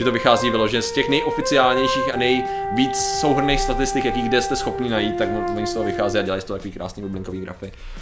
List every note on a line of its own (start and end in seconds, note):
0.00 0.70 C5
0.73 1.41 A#4
1.41 2.11 C5
2.12 4.91 G4
4.91 6.31 F4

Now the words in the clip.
Že to vychází vyloženě z těch nejoficiálnějších a nej víc souhrných statistik, jaký kde jste schopni najít, tak oni z toho vychází a dělají z toho takový krásný bublinkový grafy.